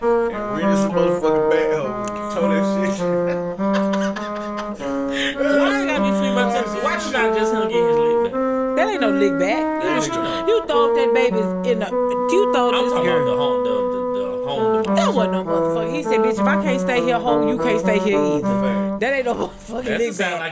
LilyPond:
\new Staff \with { instrumentName = "bassoon" } { \time 4/4 \tempo 4 = 101 ais8 gis8 g8 f8 dis4 gis4 | g4 f4 g4 gis4 | cis4 cis'4 g4 gis4 | a4 ais4 c'4 cis'4 |
dis'4 e'4 ais4 fis4 | b1~ | b8 a8 g8 fis8 e4 a8 g8 | fis8 e8 d8 e8 fis8 d8 g4 | }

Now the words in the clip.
and rented some motherfucking backhoes and tore that shit. Why it gotta be female tendencies? Why should not just him getting his lick back? That ain't no lick back. You, That just- you throw that baby's in the. You throw I'm this talking girl. about the home, the the, the home demolish. that wasn't no motherfucker. He said, "Bitch, if I can't stay here whole, you can't stay here either." Fact. That ain't no motherfucking That lick sound back.